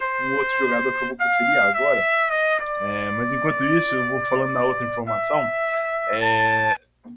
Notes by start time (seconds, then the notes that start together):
0.00 C5
1.19 F5
1.74 E5
2.30 D#5
2.59 D5
5.06 E5
6.20 A5